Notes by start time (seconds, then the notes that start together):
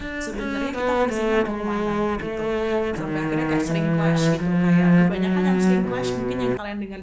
0.00 D4
0.39 C#4
0.74 B3
1.09 A3
1.46 G#3
2.20 A3
2.96 D#3
3.66 E3
4.40 F3
5.11 F#3
5.84 B2